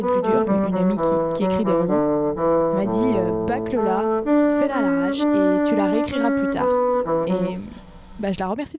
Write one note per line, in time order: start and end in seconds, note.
0.00 0.21 B3
0.21 0.45 A3
0.46 0.69 G3
0.71 0.94 F#3
0.95 1.40 E3
1.40 1.63 F#3
1.63 1.86 E3
1.86 2.33 D3
2.35 2.82 E3
2.82 3.75 A2
3.75 4.22 A3
4.24 4.69 D4
4.69 5.16 C#4
5.17 6.09 D4
6.09 6.56 C#4
6.57 7.04 B3
7.04 7.27 E3
7.27 7.51 F#3